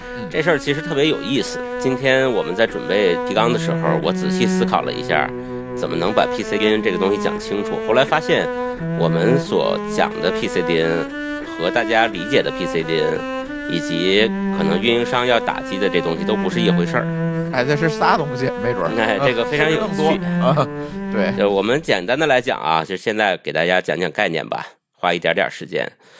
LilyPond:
\new Staff \with { instrumentName = "cello" } { \time 4/4 \tempo 4 = 89 b8 cis'8 d'8 cis'8 b4 ais4 | b4 e4 fis4 b,4~ | b,4 b8 a8 gis4 a4 | b4 e4 gis4 a8 b8 |
cis'8 d'8 e'4 d'8 c'8 b8 c'8 | d'4 g4 b4 c'4 | g8 f8 e4 a4 b4 | c'8 b8 a8 g8 f8 d8 g4 | }